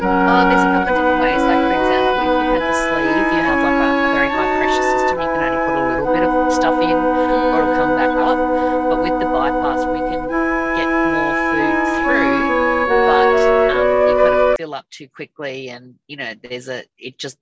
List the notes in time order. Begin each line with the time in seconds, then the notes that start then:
0.00 F#3 C#4 A#4 F#5
0.86 B3 D#4 B4
1.29 C#4 E4
1.70 D#4 F#4
2.15 B3 D#4
2.58 E4 G#5
3.02 D#4
3.43 C#4 C#5
4.28 D#4 F#4 A5
4.72 B4
5.15 E4 G#5
6.02 B3 D#4 F#5
10.28 E4 G#5
11.57 D#4
12.02 C#4 C#5
12.46 B3
12.86 A#3 F#4 F#5
13.31 E5
13.71 B3 D5
14.16 B4